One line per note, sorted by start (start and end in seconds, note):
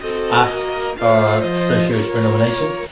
0.00 0.48 C4
0.00 0.95 F#4
0.00 0.49 A4
0.00 0.95 D#5
0.48 0.95 A#3
0.48 0.98 A#4
0.97 1.43 A3
0.97 2.87 F4
0.97 1.93 C5
0.97 1.40 F5
1.40 1.90 F3
1.40 1.88 D#5
1.92 2.87 A#3
1.92 2.87 A#4
1.92 2.87 C#5